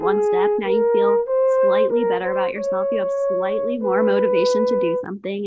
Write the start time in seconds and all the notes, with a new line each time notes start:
0.00 G#4
0.64 A#4
1.27 C5
1.90 A#4
2.22 C5
2.55 C#5
3.80 B4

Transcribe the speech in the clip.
one step. Now you feel slightly better about yourself. You have slightly more motivation to do something